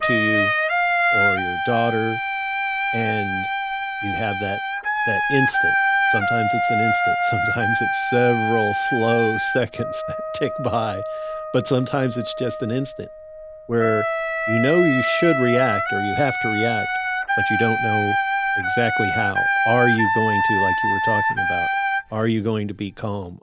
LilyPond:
\new Staff \with { instrumentName = "trumpet" } { \time 4/4 \tempo 4 = 87 dis''4 f''4 g''2~ | g''2. gis''4 | g''4 f''2 g''4~ | g''2 dis''2~ |
dis''1 | e''2. fis''4~ | fis''4 g''2 fis''4 | g''4 a''2 g''4 | }